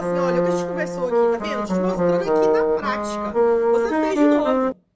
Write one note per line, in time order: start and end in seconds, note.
0.00 1.09 F3
1.09 1.37 A#3
1.39 1.67 G#3
1.68 1.96 F#3
1.96 2.24 F3
2.24 2.80 D#3
2.81 3.33 G#3
3.33 3.89 A#3
3.89 4.14 D#4
4.14 4.42 D4
4.44 4.71 C4